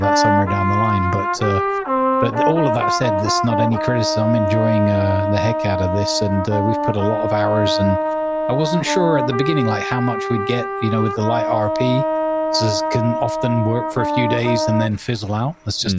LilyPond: \new Staff \with { instrumentName = "trombone" } { \time 4/4 \tempo 4 = 129 d'4 f'2 g'4 | c'4 d'8 dis'8 f'8 dis'8 f'8 d'8 | dis'1~ | dis'2 d'4 dis'4~ |
dis'2. d'4 | g'1 | dis'1~ | dis'2 d'4 dis'4 | }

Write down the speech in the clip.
that somewhere down the line. But uh, but all of that said, there's not any criticism. I'm enjoying uh, the heck out of this, and uh, we've put a lot of hours. And I wasn't sure at the beginning like how much we'd get, you know, with the light RP. So this can often work for a few days and then fizzle out. That's just